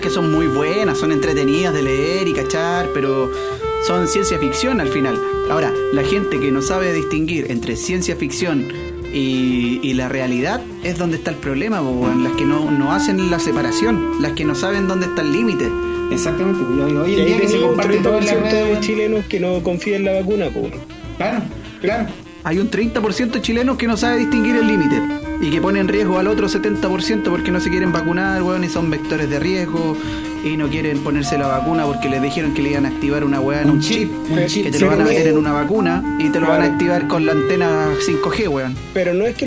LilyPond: \new Staff \with { instrumentName = "clarinet" } { \time 4/4 \tempo 4 = 50 g'2. a'4 | g'2 f'2~ | f'2 e'8 d'8 e'4 | f'1 |
dis'1 | d'4 dis'2.~ | dis'2 ais4 dis'4~ | dis'4. d'16 c'16 d'4 g'4 | }